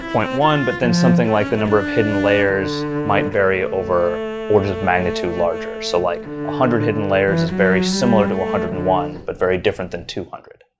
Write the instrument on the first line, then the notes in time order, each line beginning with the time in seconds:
cello
0.00 E4
0.21 C4
0.41 F4
0.82 F3
1.26 A3
1.36 C#4
1.54 A3
1.68 D4
2.49 D3
3.32 A3
6.25 D3
7.27 E3
7.50 F#3
7.92 G3
8.33 A3
8.72 D3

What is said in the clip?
0.1? But then something like the number of hidden layers might vary over orders of magnitude larger. So like 100 hidden layers is very similar to 101, but very different than 200.